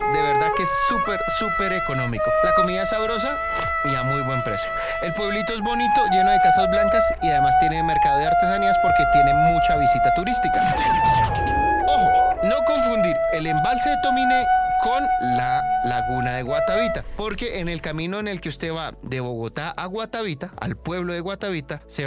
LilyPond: \new Staff \with { instrumentName = "flute" } { \time 4/4 \tempo 4 = 113 gis'4 cis''4 e''2 | dis''4 e''2.~ | e''2~ e''8 gis''4 fis''8~ | fis''8 e''4 fis''4 gis''4 f''8~ |
f''2.~ f''16 fis''8.~ | fis''16 a''4 gis''4 fis''4 e''8.~ | e''4~ e''16 fis''2~ fis''8.~ | fis''2. e''4 | }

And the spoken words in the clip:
De verdad que es súper, súper económico. La comida es sabrosa y a muy buen precio. El pueblito es bonito, lleno de casas blancas y además tiene mercado de artesanías porque tiene mucha visita turística. Ojo, no confundir el embalse de Tomine con la laguna de Guatavita, porque en el camino en el que usted va de Bogotá a Guatavita, al pueblo de Guatavita, se